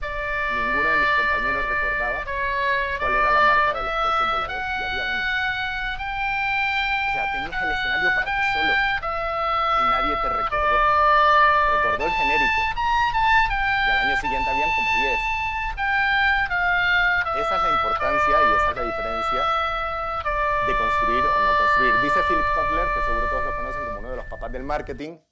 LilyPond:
\new Staff \with { instrumentName = "oboe" } { \time 4/4 \tempo 4 = 80 d''2. cis''4 | d''4 e''4 fis''2 | g''2 fis''4 g''4 | e''2 d''2 |
a''4 ais''8 a''8 g''4 a''4~ | a''4 g''4 f''4 e''4 | d''4 e''2 d''4~ | d''1 | }